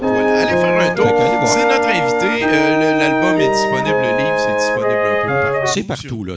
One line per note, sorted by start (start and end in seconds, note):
0.00 0.48 C4
0.00 0.97 D#4
0.00 0.47 G#4
0.00 0.95 G#5
0.47 0.94 F3
0.47 0.95 C5
0.94 2.38 A#3
0.94 2.39 D4
0.94 3.84 A#4
0.94 2.39 F5
2.39 4.79 D#4
2.39 3.36 D#4
2.39 3.36 G5
3.36 3.84 G3
3.36 3.84 A#5
3.84 5.27 G#3
3.84 5.27 C5
3.84 4.80 G#5
4.80 5.62 G#4
4.80 5.27 D#5
5.27 5.75 C#3
5.27 5.75 C#5
5.27 5.51 F5
5.53 5.75 D#5
5.62 5.74 F#4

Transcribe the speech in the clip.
Voilà, allez faire un tour. C'est notre invité. Euh, L'album est disponible, le livre, c'est disponible un peu partout. C'est sur- partout, là.